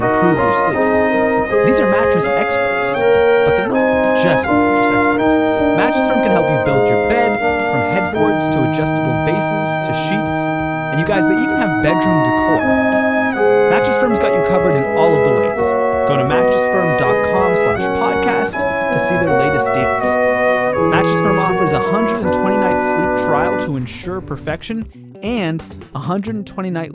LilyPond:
<<
  \new Staff \with { instrumentName = "trumpet" } { \time 4/4 \tempo 4 = 81 dis''2. f''4 | g''4 gis''4 f''4 g''4~ | g''4 f''2 g''4~ | g''2. fis''4 |
ais''4 gis''4 fis''4 e''4~ | e''2 dis''4. e''8 | fis''4 gis''4 fis''8 e''8 dis''4 | cis''2 b'2 | }
  \new Staff \with { instrumentName = "horn" } { \time 4/4 ais'4 gis'8 ais'8 c''4 cis''4~ | cis''4 c''4 ais'2 | c''2 ais'2~ | ais'1 |
dis''2 c''4 cis''4 | b'4 cis''4 b'2 | ais'4 cis''2 b'4~ | b'4 ais'4 fis'2 | }
  \new Staff \with { instrumentName = "trombone" } { \time 4/4 fis'8 f'8 dis'4 gis'2 | ais'4 dis'4 f'4 dis'4~ | dis'2 d'4 dis'4~ | dis'1 |
fis'4 dis'4 gis'2~ | gis'4 fis'2 gis'4 | cis'4 e'4 fis'2 | gis'4 fis'8 e'8 d'2 | }
  \new Staff \with { instrumentName = "tuba" } { \time 4/4 dis'8 cis'8 c'4 gis4 cis'4 | ais4 c'4 d'4 dis'8 d'8 | c'8 ais8 gis4 ais4 dis4~ | dis2. dis'4~ |
dis'4 c'4 gis4 cis'4 | gis4 ais4 b4 gis4 | fis4 cis'8 b8 ais4 b4 | e4 fis4 b2 | }
>>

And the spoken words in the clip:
improve your sleep. These are mattress experts, but they're not just mattress experts. Mattress Firm can help you build your bed, from headboards to adjustable bases to sheets, and you guys, they even have bedroom decor. Mattress Firm's got you covered in all of the ways. Go to mattressfirm.com slash podcast to see their latest deals. Mattress Firm offers a 120 night sleep trial to ensure perfection and a 120 night